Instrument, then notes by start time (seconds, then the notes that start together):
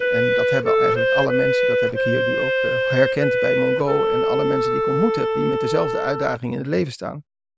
clarinet
0.00 B4
0.64 A4
0.95 C5
1.28 B4
1.94 C5
3.17 B4
3.85 A4